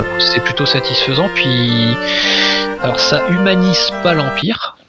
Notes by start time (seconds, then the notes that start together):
0.00 F3 F4 A4 C5
0.53 E3 G4
0.83 A#4
1.10 F3 F4
1.66 F#3 D4 A4 D5
2.22 G3 G4 A#4
2.76 A3 C4 F4 C5
3.33 A#3 D5
3.87 G3 G4 E5